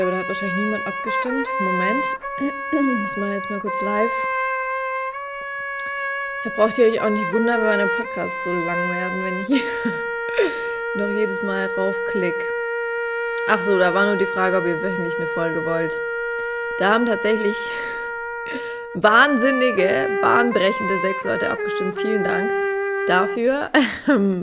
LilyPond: \new Staff \with { instrumentName = "trumpet" } { \time 4/4 \tempo 4 = 82 cis''4. c''16 ais'16 c''4 cis''4~ | cis''4 c''2 cis''4~ | cis''4. c''8 ais'4 c''4~ | c''4 ais'2.~ |
ais'1~ | ais'1~ | ais'2 d''4 g'4 | c''4 ais'8 gis'8 g'2 | }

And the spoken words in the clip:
aber da hat wahrscheinlich niemand abgestimmt. Moment, das mache ich jetzt mal kurz live. Da braucht ihr euch auch nicht wundern, wenn meine Podcasts so lang werden, wenn ich noch jedes Mal raufklick. Ach so, da war nur die Frage, ob ihr wöchentlich eine Folge wollt. Da haben tatsächlich wahnsinnige, bahnbrechende sechs Leute abgestimmt. Vielen Dank dafür.